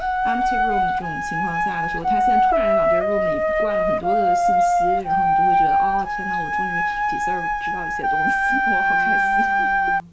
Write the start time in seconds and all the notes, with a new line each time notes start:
0.00 F#5
1.01 G#5
2.01 F#5
2.51 E5
3.00 D#5
4.01 F5
5.03 G5
6.03 G#5
8.01 G5